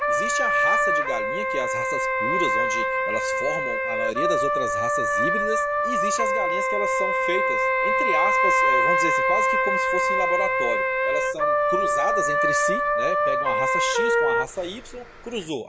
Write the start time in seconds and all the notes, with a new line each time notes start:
0.00 D5
1.04 C5
4.14 D5
6.18 C5
11.39 D5
13.45 C5
13.94 A#4